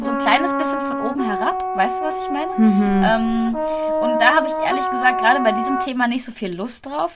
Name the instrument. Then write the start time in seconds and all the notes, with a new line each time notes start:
trombone
0.00 C#4
1.17 F#4
3.52 D#4
4.70 F#4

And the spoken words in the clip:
So ein kleines bisschen von oben herab, weißt du, was ich meine? Mhm. Ähm, und da habe ich ehrlich gesagt gerade bei diesem Thema nicht so viel Lust drauf.